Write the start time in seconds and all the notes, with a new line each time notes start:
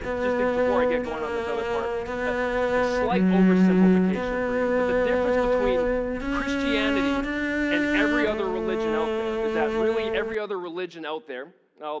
0.04 B3
1.04 A#3
2.06 B3
3.11 F#3
4.14 B3
6.20 C#4
7.24 D4
8.28 A3